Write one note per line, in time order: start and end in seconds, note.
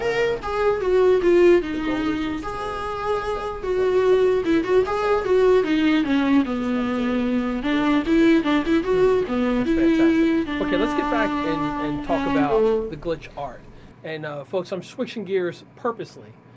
0.00 0.40 A#4
0.42 0.80 G#4
0.80 1.20 F#4
1.22 1.61 F4
1.61 2.42 D#4
2.42 3.63 G#4
3.63 4.43 F#4
4.45 4.64 E4
4.64 4.84 F#4
4.86 5.24 G#4
5.24 5.63 F#4
5.63 6.03 D#4
6.03 6.44 C#4
6.45 7.63 B3
7.63 8.03 D4
8.06 8.43 E4
8.43 8.63 D4
8.66 8.83 E4
8.83 9.24 F#4
9.27 9.65 B3
9.65 10.46 E4
10.46 12.06 D4
12.06 12.47 C#4
12.48 12.89 A3